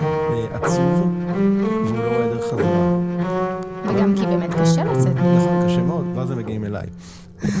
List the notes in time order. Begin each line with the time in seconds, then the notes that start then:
0.00 D#3
0.67 F3
1.33 G3
1.63 A3
1.94 A#3
2.61 F3
3.22 F#3
3.91 G3
4.20 F3
4.55 E3
4.87 C3
5.16 F3